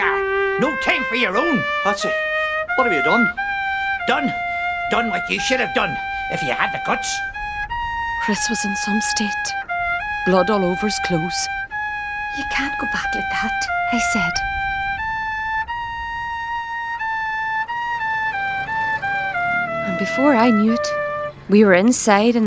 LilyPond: \new Staff \with { instrumentName = "trumpet" } { \time 4/4 \tempo 4 = 90 g'4 c''4 d''4 dis''4 | f''4 g''4 f''2 | g''2. gis''8 ais''8~ | ais''8 gis''4.~ gis''16 g''16 f''8 gis''8 g''8~ |
g''4. gis''2 g''8~ | g''8 f''4 g''4 a''4 ais''8~ | ais''4. a''4 ais''8 a''8 g''8 | a''8 g''8 f''8 e''4. d''4 | }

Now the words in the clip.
are. No time for your own. Patsy, what have you done? Done. Done what you should have done if you had the guts. Chris was in some state. Blood all over his clothes. You can't go back like that, I said. And before I knew it, we were inside in